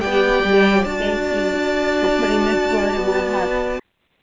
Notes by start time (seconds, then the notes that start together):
0.00 B3 G4 D5 G5
0.43 G3
0.84 D4 F#4 A5
2.95 B3